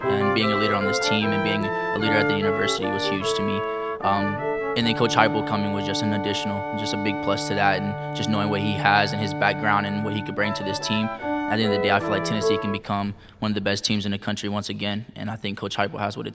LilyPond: <<
  \new Staff \with { instrumentName = "trumpet" } { \time 4/4 \tempo 4 = 150 c''8 d''8 e''4 f''4 g''4 | a''4 f''4 e''4 d''4 | cis''2 d''4 e''4 | fis''1~ |
fis''1~ | fis''1~ | fis''2 a''4. g''8 | fis''4 e''4 d''4 cis''4 | }
  \new Staff \with { instrumentName = "horn" } { \time 4/4 g'4 c''2 ais'4 | a'2~ a'8 g'8 f'8 g'8 | a'1~ | a'1~ |
a'1~ | a'1~ | a'1~ | a'4 b'4 a'8 gis'8 a'4 | }
  \new Staff \with { instrumentName = "trombone" } { \time 4/4 e'8 f'8 g'4 c'8 d'8 e'4~ | e'4 d'4 cis'4 d'4 | e'2 d'4. cis'8 | d'1~ |
d'1~ | d'1~ | d'2 e'8 d'8 e'4 | d'4 b4 e'2 | }
  \new Staff \with { instrumentName = "tuba" } { \time 4/4 c4 c'8 b8 a4 e4 | f4 d4 a4 ais4 | a2 fis8 d8 a4 | d1~ |
d1~ | d1~ | d4 d'4 cis'2 | d'4 gis4 e4 a4 | }
>>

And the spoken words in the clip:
And being a leader on this team and being a leader at the university was huge to me. Um, and then Coach Heupel coming was just an additional, just a big plus to that, and just knowing what he has and his background and what he could bring to this team. At the end of the day, I feel like Tennessee can become one of the best teams in the country once again, and I think Coach Heupel has what it